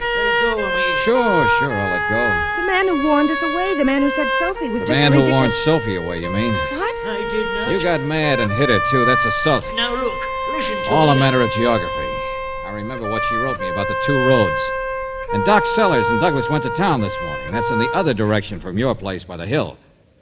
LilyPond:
\new Staff \with { instrumentName = "oboe" } { \time 4/4 \tempo 4 = 106 ais'4 c''4 ais'4 gis'4~ | gis'4 cis''2 c''4 | ais'2. c''4 | ais'2~ ais'8 c''8 d''4~ |
d''4 c''2.~ | c''2. d''4 | c''2. ais'4~ | ais'2 c''4 ais'4 | }